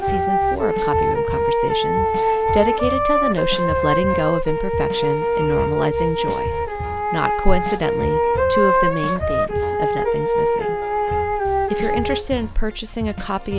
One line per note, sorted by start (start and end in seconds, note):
0.00 0.56 G4
0.59 1.14 A4
1.14 1.68 A#4
1.68 2.78 A4
2.78 3.34 D5
3.36 4.44 C5
4.44 6.66 A#4
6.66 7.78 G#4
7.82 8.37 A#4
8.37 8.90 C5
8.90 9.18 C#5
9.19 9.46 D#5
9.49 10.04 G#4
10.04 10.60 A#4
10.60 11.39 G#4
11.39 11.67 G4
11.67 12.23 G#4